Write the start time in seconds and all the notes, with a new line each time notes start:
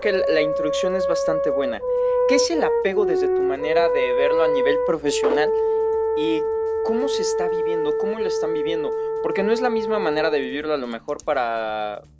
0.00 C#5
1.79 B4
2.51 A#4
2.85 F#4
3.58 B4
5.02 A4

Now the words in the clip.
que la introducción es bastante buena. ¿Qué es el apego desde tu manera de verlo a nivel profesional? ¿Y cómo se está viviendo, cómo lo están viviendo, porque no es la misma manera de vivirlo a lo mejor para